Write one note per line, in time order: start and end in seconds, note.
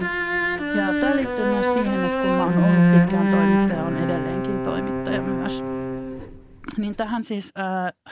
0.00 0.58 F4
0.58 1.20 D4
1.23 1.85 B3
1.85 2.47 C4
2.47 3.07 F3
3.07 3.69 G3
3.71 6.19 C3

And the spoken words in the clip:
Ja tämä liittyy myös siihen, että kun mä oon ollut pitkään toimittaja, on edelleenkin toimittaja myös– niin tähän siis äh,